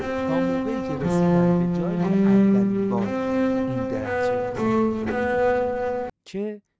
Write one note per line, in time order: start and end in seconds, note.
0.00 1.02 C4
1.02 2.03 F3
2.03 3.04 G3
3.04 4.05 C4
4.05 4.56 B3
4.57 5.08 A3
5.09 6.10 B3